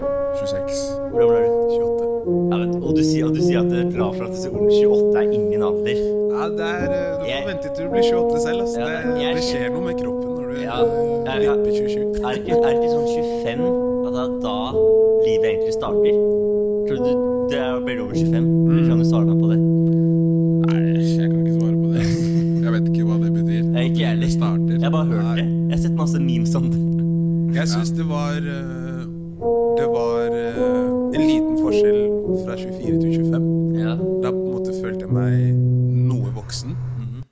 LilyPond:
\new Staff \with { instrumentName = "tuba" } { \time 4/4 \tempo 4 = 53 cis'4 ais4 f8 dis8 f8 fis8 | gis2 cis'4 ais4 | b4. ais8 gis4 ais4 | b4 a4 gis4 b4 |
e1~ | e1~ | e2 ais4 b8 dis'8 | gis8 fis8 e4 fis4 b,4 | }